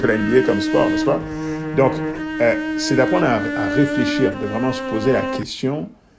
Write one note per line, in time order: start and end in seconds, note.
0.00 1.07 D#4
1.07 2.16 D#3
2.16 3.25 D#4
3.25 4.32 D4
4.32 5.41 C4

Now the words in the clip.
que la NBA comme sport, n'est-ce pas? Donc, euh, c'est d'apprendre à, réfléchir, de vraiment se poser la question